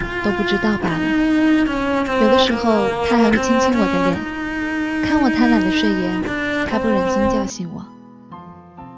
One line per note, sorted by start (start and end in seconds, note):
0.00 0.82 F4
0.88 1.67 D#4
1.67 2.06 C#4
2.06 2.48 C4
2.50 3.33 A#3
3.35 3.73 C4
3.73 4.13 C#4
4.13 6.22 D#4
6.26 6.68 D4
6.69 7.50 C4